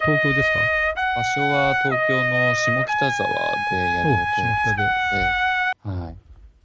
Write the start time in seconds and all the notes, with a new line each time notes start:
0.00 D#5
0.95 F#5
1.90 D#5
2.87 G#5
4.77 F#5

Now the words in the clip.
東京ですか？場所は東京の下北沢でやる予お定下北で。で、は